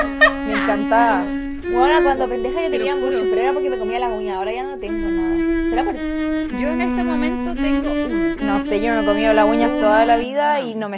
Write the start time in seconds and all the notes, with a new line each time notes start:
0.00 C#4
1.63 F4
2.15 F#4
4.87 E4
5.95 D#4
6.50 B3
7.56 C#4
7.84 D4
8.09 E4
8.39 C#4
8.64 D4